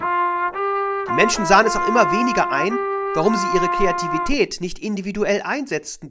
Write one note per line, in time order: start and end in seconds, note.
0.00 0.53 F4
0.54 1.07 G4
1.07 1.34 F4
1.34 1.61 E4
1.64 2.69 F4
2.69 3.23 G4
3.24 4.32 F4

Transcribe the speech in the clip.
Die Menschen sahen es auch immer weniger ein, warum sie ihre Kreativität nicht individuell einsetzen